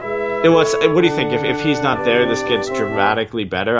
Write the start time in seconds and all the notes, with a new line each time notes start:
0.00 G#3 E4 B4 E5
0.50 A3 A4 C#5
0.98 D3 D4 F#5
1.44 D4
1.94 B3 G4 D5
2.21 C4
2.44 B3
2.66 C4 E5
2.90 B3 D4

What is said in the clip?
It was. What do you think? If if he's not there, this gets dramatically better.